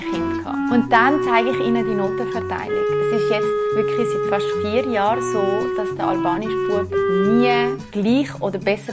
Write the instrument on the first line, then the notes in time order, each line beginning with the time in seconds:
clarinet
0.00 E4
0.43 C#4
0.88 F#4
2.65 G#4
5.09 F#4
5.96 E4
6.41 F#4
6.89 G4